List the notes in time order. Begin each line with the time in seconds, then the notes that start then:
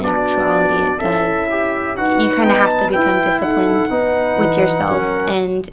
0.00 B3 D4 F#4 D5
0.98 C#4 E4 A4 E5
1.50 G4
1.96 D#4 F#4 B4 F#5
2.42 B3 D#4 G5
2.66 A5
2.92 E4 G5
3.41 D#4 A4 F#5
3.90 B3 D#4 B4
4.36 E3
4.86 F#3 C#4 A#4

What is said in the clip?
in actuality it does. You kind of have to become disciplined with yourself and